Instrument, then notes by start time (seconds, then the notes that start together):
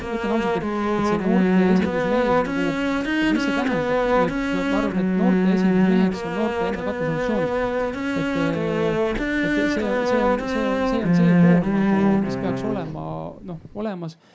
cello
0.00 A#3
0.61 G#3
1.19 F#3
1.85 B3
2.45 C#4
3.04 D#4
3.35 C#4
3.67 B3
4.28 C#4
4.91 F#3
6.12 A#3
6.74 B3
7.93 C#4
8.54 A3
9.18 D4
9.80 B3
10.39 C4
11.03 F3
11.62 G3
12.22 C3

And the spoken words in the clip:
ütlen ausalt, et, et see noorte esindusmees nagu, et mis see tähendab, et no ma arvan, et noorte esindusmeheks on noorte enda katusorganisatsioonid. et et see see on, see on, see on see pool nagu, mis peaks olema noh olemas,